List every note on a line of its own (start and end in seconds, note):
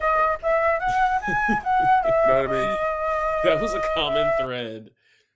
0.00 0.38 D#5
0.42 0.79 E5
0.79 1.20 F#5
1.21 1.61 G#5
1.63 2.02 F#5
2.02 2.43 E5
2.45 4.05 D#5
4.05 4.45 E5